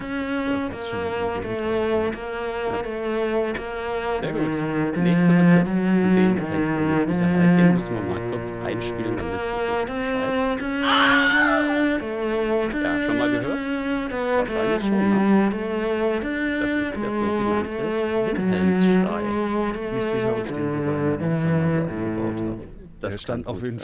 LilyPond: \new Staff \with { instrumentName = "cello" } { \time 4/4 \tempo 4 = 85 cis'4 ais4 a4 ais4 | a4 ais4 dis4 f4 | fis4 dis4 f4 ais,4~ | ais,4 ais4 c'4 cis'4 |
d'4 a4 d'4 cis'4 | b8 a8 g4 a4 d'4 | gis4 a4 fis4 gis4 | a4 d4 e4 a,4 | }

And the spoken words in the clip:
äh, fast schon im, im Gegenteil, ja. Ja. Sehr gut. Nächster Begriff, und den kennt ihr mit Sicherheit. Den müssen wir mal kurz einspielen, dann wisst ihr sofort Bescheid. Ah! Ja, schon mal gehört? Wahrscheinlich schon, ne? Das ist der sogenannte Wilhelmsschrei. Ich bin mir nicht sicher, ob ich den sogar in der Monsternase eingebaut habe. Der stand auf jeden sein.